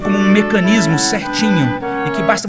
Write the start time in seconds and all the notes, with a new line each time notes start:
0.00 D4 F#4 A4 D5
0.61 C#4 E4 E5
0.88 F#5
1.20 B3 D4 B4 G5
1.79 A#3 C#4 C#5 F#5
2.12 E5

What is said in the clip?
como um mecanismo certinho e que basta